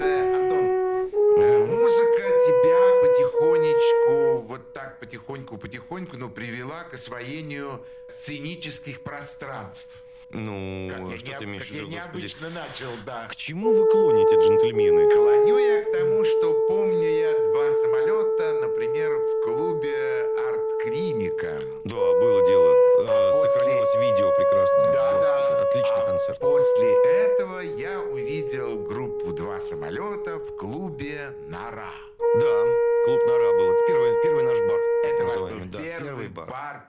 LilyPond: \new Staff \with { instrumentName = "horn" } { \time 4/4 \tempo 4 = 54 fis'4 gis'8 ais'8 b'4 ais'4 | b'1~ | b'1~ | b'16 a'4 gis'4 a'4.~ a'16~ |
a'2.~ a'8. b'16~ | b'8. cis''2. b'16~ | b'8. gis'2.~ gis'16~ | gis'4 ais'2. | }